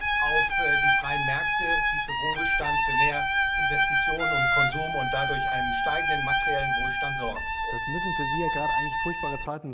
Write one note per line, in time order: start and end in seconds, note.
0.00 0.49 G#5
0.49 1.02 G5
1.03 2.08 G#5
2.08 2.34 A#5
2.35 2.61 G5
2.63 3.12 A5
3.12 4.18 G5
4.19 4.71 F5
4.71 7.34 G5
7.35 9.45 A5